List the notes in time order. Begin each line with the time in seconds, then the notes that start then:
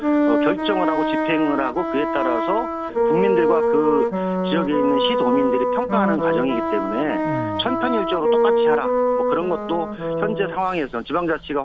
0.00 D4
0.56 D#4
1.75 E4
2.94 A#3
4.10 F#3
4.70 B3
5.88 G3
6.16 E3
6.47 E4
7.06 D#4
7.65 E4
8.21 A#3
8.80 B3
9.38 G#3
9.96 E3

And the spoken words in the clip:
어, 결정을 하고 집행을 하고 그에 따라서 국민들과 그 지역에 있는 시도민들이 평가하는 과정이기 때문에 음. 천편일적으로 똑같이 하라. 뭐 그런 것도 현재 상황에서는 지방자치가